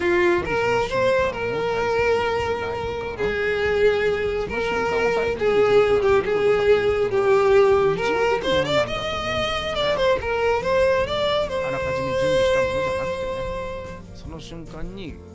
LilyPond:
\new Staff \with { instrumentName = "violin" } { \time 4/4 \tempo 4 = 137 f'4 ais'4 c''4 ais'4~ | ais'2.~ ais'16 gis'8.~ | gis'2~ gis'16 ais'4.~ ais'16~ | ais'16 gis'4. g'8 gis'4.~ gis'16~ |
gis'16 g'2 ais'4 c''8 d''16~ | d''16 dis''2 d''8 c''8 ais'8.~ | ais'16 c''4 d''4 c''4.~ c''16~ | c''1 | }